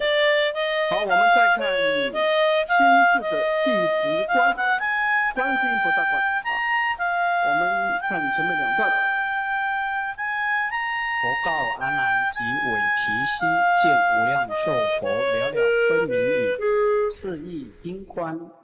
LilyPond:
\new Staff \with { instrumentName = "clarinet" } { \time 4/4 \tempo 4 = 112 d''4 dis''4 f''4 cis''4 | dis''4 f''4 dis''2 | f''8 fis''8 gis''4 g''2 | ais''4 f''2 g''4~ |
g''2. gis''4 | ais''2 g''4 gis''4~ | gis''4 f''2 dis''4 | cis''4 ais'4 b'4 gis'4 | }